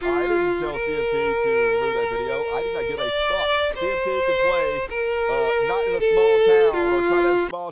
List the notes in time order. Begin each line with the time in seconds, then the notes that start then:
0.01 F4
0.72 A#4
2.97 D5
3.75 C5
4.90 A#4
6.00 A4
6.73 F4